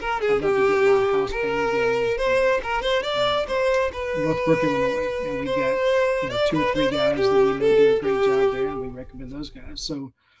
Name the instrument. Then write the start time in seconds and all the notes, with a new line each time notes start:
violin
0.00 A#4
0.21 G#4
0.42 G4
1.31 A#4
2.17 C5
2.63 A#4
2.82 C5
3.03 D5
3.47 C5
3.92 B4
5.45 C5
6.30 D5
6.54 B4
6.75 C5
6.91 D5
7.16 G4
7.60 A4
8.02 G4